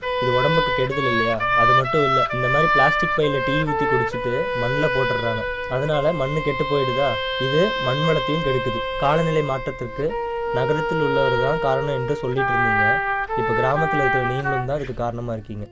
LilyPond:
\new Staff \with { instrumentName = "oboe" } { \time 4/4 \tempo 4 = 131 b'2 cis''4 d''4 | e''4 d''2 c''4 | a'4 b'2.~ | b'4 c''2.~ |
c''1~ | c''2 ais'2~ | ais'2. g'4~ | g'4 a'4 g'4. fis'8 | }